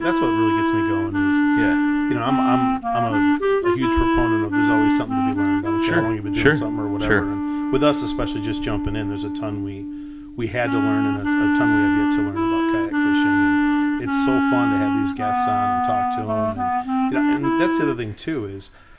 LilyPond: \new Staff \with { instrumentName = "clarinet" } { \time 4/4 \tempo 4 = 107 e'2 d'2 | c'4 ais8 d'8 g'8 f'16 e'4~ e'16 | d'4 c'8 d'8 e'4 d'4~ | d'1~ |
d'2. cis'4 | d'2 e'4 d'4~ | d'4 cis'2 b4~ | b4 a8 b8 c'8 d'8 e'4 | }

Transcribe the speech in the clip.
that's what really gets me going. Is yeah, you know I'm I'm I'm a, a huge proponent of there's always something to be learned. I don't Sure, care how long you've been doing sure, something or whatever. sure. And with us, especially just jumping in, there's a ton we we had to learn and a, a ton we have yet to learn about kayak fishing. And it's so fun to have these guests on and talk to them. And you know, and that's the other thing too is